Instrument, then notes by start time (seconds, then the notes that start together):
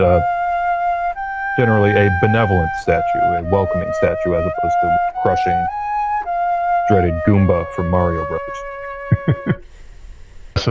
flute
0.00 F5
1.14 G5
2.84 F5
3.41 D#5
4.54 F5
5.12 F#5
5.67 G#5
6.24 F5
7.05 D#5
7.35 C#5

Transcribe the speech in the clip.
uh, generally a benevolent statue, a welcoming statue, as opposed to crushing dreaded Goomba from Mario Brothers. So